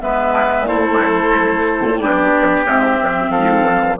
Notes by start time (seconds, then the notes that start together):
0.00 G#3 B3 B4 E5
0.66 E4 A4 C5
0.72 A3
1.98 B3 D4 G4 D5
2.67 C4 E5
3.28 F3 A4 F5